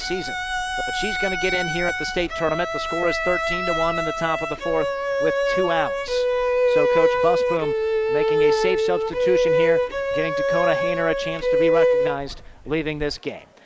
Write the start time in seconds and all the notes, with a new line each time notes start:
0.00 F#5
2.29 E5
4.60 C#5
6.07 B4
7.60 A4
9.13 B4
9.90 C#5
11.41 B4